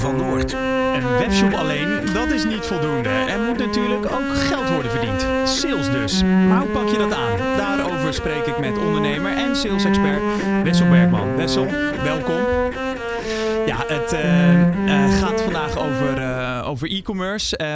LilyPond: \new Staff \with { instrumentName = "cello" } { \time 4/4 \tempo 4 = 118 c4 c'4 b8 g8 c'8 d'8 | dis'4 ais4 c'8 ais8 gis4 | cis'4 c'8 ais8 c'4 cis'4 | fis4 gis4 ais8 c'8 cis'8 c'8 |
ais4 gis4 cis'4 g4 | gis8 g8 f4 c4 d'8 c'8 | b4 c'8 ais8 a4 ais4 | f4 g4 a8 ais8 c'4 | }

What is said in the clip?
van Noord. Een webshop alleen, dat is niet voldoende. Er moet natuurlijk ook geld worden verdiend. Sales dus. Maar hoe pak je dat aan? Daarover spreek ik met ondernemer en sales-expert Wessel Bergman. Wessel, welkom. Ja, het eh, eh, gaat vandaag over, eh, over e-commerce.